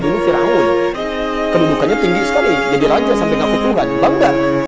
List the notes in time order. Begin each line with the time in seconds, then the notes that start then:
0.00 A#3 F4 A#4 C#5
0.92 C4 D#4 G#4 D#5
1.86 C#4 F5
2.37 C#4
2.79 D#5
2.86 G#3
3.28 C4
3.77 C#3 E4 C#5